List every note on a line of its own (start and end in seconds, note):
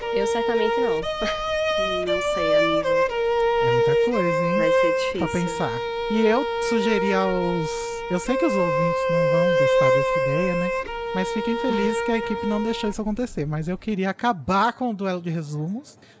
0.00 1.02 A#4
1.02 2.05 D#5
2.06 2.83 D5
2.83 3.08 C5
3.08 4.11 A#4
4.11 5.14 C5
5.18 8.26 A#4
8.26 10.85 C5
10.86 12.93 A#4